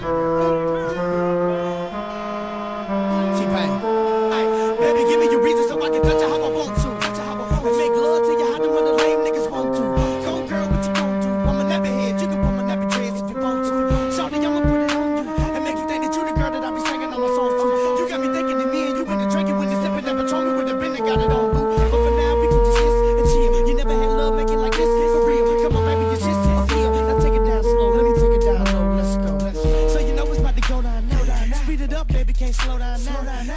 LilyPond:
\new Staff \with { instrumentName = "bassoon" } { \time 4/4 \tempo 4 = 63 e4 f4 gis4 g4 | a4 ais4 dis4 gis4 | ais4 dis4 c4 g4~ | g2 c'4 d'4 |
dis'2 b4 c'4 | g4 c'4 a4 ais4~ | ais4 a4 ais4 a8 g8 | a4 ais4 g4 dis4 | }